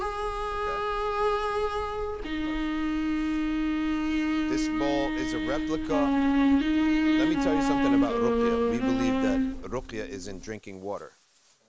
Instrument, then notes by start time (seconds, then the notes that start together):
viola
0.00 G#4
2.24 D#4
5.89 C#4
6.61 D#4
7.34 C#4
8.09 A#3
8.79 C4